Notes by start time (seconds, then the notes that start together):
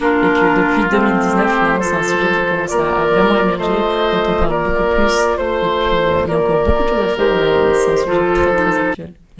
0.00 A#3 D4 F4 A#4
0.89 A3 C4 C5
1.35 G4
1.77 F3 F4 A4
2.67 A#3 A#4 D5
3.57 A3 C5 D#5
4.47 A#3 A#4 D5
5.37 A3 C5
6.27 A#3 A#4 D5
7.17 D#3 G4 C5
8.06 F3 F4 A4
8.51 D#4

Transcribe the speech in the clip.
et que depuis 2019 finalement c'est un sujet qui commence à, vraiment émerger, dont on parle beaucoup plus et puis euh, il y a encore beaucoup de choses à faire mais, mais c'est un sujet très très actuel.